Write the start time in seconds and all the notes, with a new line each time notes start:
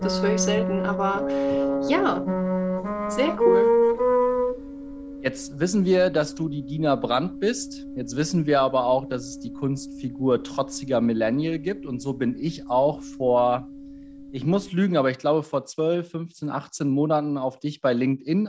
0.00 F#3
1.13 C#3
2.25 F#3
2.82 G#3
3.38 A#3
3.96 B3
4.51 C#4